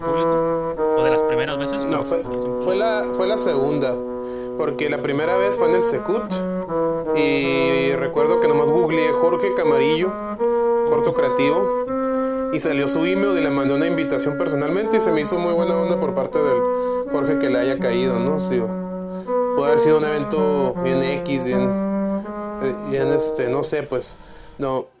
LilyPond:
\new Staff \with { instrumentName = "bassoon" } { \time 4/4 \tempo 4 = 81 e4 dis4 cis4 b,4~ | b,2. b8 ais8 | gis8 fis8 e8 dis8 e4 ais4 | b4 ais8 gis8 ais4 b4 |
c'4 cis'2. | a8 gis8 fis4 b4 cis'4 | fis2 b8 ais8 gis8 fis8 | f4 g4 gis4 dis4 | }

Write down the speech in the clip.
público? ¿O de las primeras veces? No, fue, en fue, la, fue la segunda. Porque la primera vez fue en el Secut. Y recuerdo que nomás googleé Jorge Camarillo, corto creativo. Y salió su email y le mandé una invitación personalmente. Y se me hizo muy buena onda por parte del Jorge que le haya caído, ¿no? Sí, puede haber sido un evento bien X, bien, eh, bien este, no sé, pues, no,